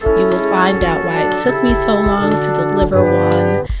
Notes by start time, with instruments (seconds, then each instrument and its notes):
0.00 tuba A3, trombone C#4, horn E4, trumpet A4
0.36 tuba G#3
0.71 tuba F#3, horn F#4
1.13 trombone D4
1.44 tuba C#3, trombone E4, horn G4
2.18 tuba D3, trombone D4, horn F#4
2.92 tuba G2, trombone B3, horn D4, trumpet G4